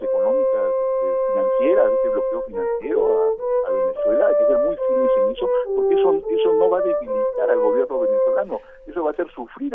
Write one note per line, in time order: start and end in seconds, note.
0.00 2.53 C5
2.53 2.81 A#4
2.81 3.38 A4
3.38 3.65 B4
3.65 3.94 C5
3.95 4.77 D5
4.77 5.34 C5
5.37 5.65 B4
5.65 6.21 G4
6.22 6.76 A4
6.76 7.04 D5
7.06 7.33 C5
7.33 7.89 B4
7.91 8.48 C5